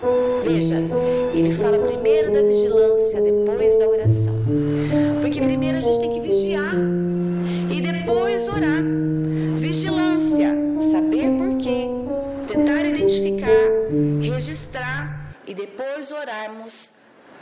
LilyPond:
\new Staff \with { instrumentName = "tuba" } { \time 4/4 \tempo 4 = 134 b4 e4 b4 e8 gis8 | b8 a8 gis4 a4 gis4 | a4 a,4 d4 d'4 | c'4 ais4 g4 f4~ |
f2 ais4 dis4~ | dis2 dis'4 d'4 | dis'4 c'4 b4 cis'4 | d'4 g4 a4 d4 | }